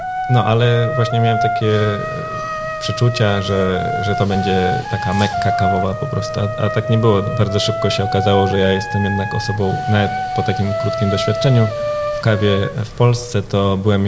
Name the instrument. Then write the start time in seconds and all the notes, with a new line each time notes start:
flute
0.00 F#5
0.57 D#5
1.10 F5
1.60 D#5
3.72 F5
4.28 F#5
4.82 G#5
5.32 F5
5.86 D#5
7.45 E5
7.98 F#5
8.51 G#5
9.59 F#5
10.63 E5
11.70 D5
12.24 C#5